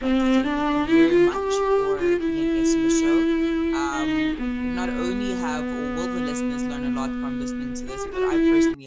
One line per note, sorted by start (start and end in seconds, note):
0.01 0.44 C4
0.44 0.87 D4
0.87 1.09 E4
1.09 1.31 F4
1.32 1.98 G4
1.99 2.20 F4
2.20 3.92 E4
3.92 4.35 D#4
4.39 7.87 B3
7.87 8.09 G4
8.13 8.30 F#4
8.30 8.74 E4